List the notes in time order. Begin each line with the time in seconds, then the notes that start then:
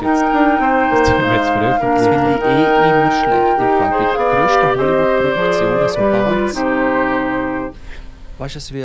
0.00 D#4 A#4 G5
0.33 D4
0.58 C4 C5
0.89 A#3
1.19 G#3 F5
1.79 A#3 D4 A#4
2.37 D#3 D#4 G5
3.28 F4
3.56 D#4 G4
3.89 G#4 C5
4.13 B3 D5 F5
4.47 G4
4.76 C4 C5 D#5
5.22 D5
5.35 F3 G#4
5.94 G3 G4 B4
6.25 F4
6.52 C3 D#4 G4 C5